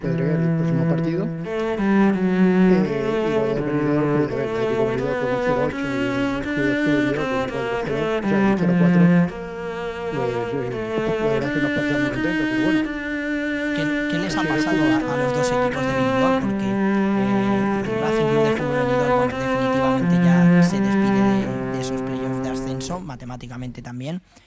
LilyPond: \new Staff \with { instrumentName = "cello" } { \time 4/4 \tempo 4 = 84 e2 a8 g8 fis4 | a4 d4 a4 b4 | cis'4 d'4 c'8 ais8 a8 g8 | f4 ais2 a4 |
d'4 dis'4 d'2 | dis'4 b4 c'4 g4~ | g4 a4 b4 c'4 | f4 g4 c2 | }